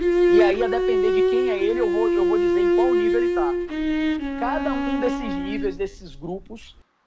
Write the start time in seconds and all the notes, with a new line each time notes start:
0.00 F4
0.55 F#4
1.58 F4
3.69 D#4
4.19 C#4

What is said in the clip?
e aí a depender de quem é ele, eu vou, eu vou dizer em qual nível ele está. Cada um desses níveis, desses grupos,